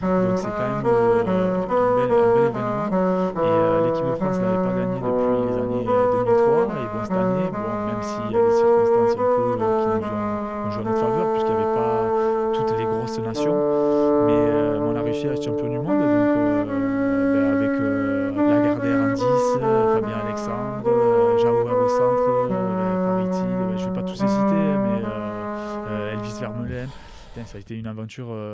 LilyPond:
\new Staff \with { instrumentName = "bassoon" } { \time 4/4 \tempo 4 = 72 fis8 gis8 ais8 fis8 b8 ais8 gis8 fis8 | e4 fis4 b,4 b8 ais8 | gis8 fis8 gis4 ais4 b8 a8 | gis4 a2. |
d2. d'4 | cis'2 d'8 cis'8 b8 a8 | gis4 ais4 b4 fis4~ | fis4 g4 gis2 | }